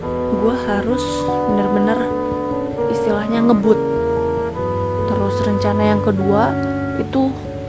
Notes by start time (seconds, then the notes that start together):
0.00 B2
0.88 B3
2.76 A#3
3.18 G#3
3.62 A#3
4.53 B3
6.14 C#4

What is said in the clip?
gue harus bener-bener istilahnya ngebut. Terus rencana yang kedua itu